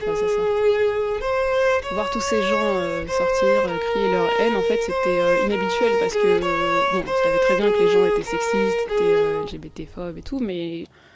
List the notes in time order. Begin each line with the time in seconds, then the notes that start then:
0.00 G#4
1.21 C5
1.82 C#5
3.07 C5
3.67 A#4
4.88 C5
5.50 A#4
6.13 G#4
6.41 C#5
7.06 C5
7.61 G#4
8.25 A#4
8.89 G#4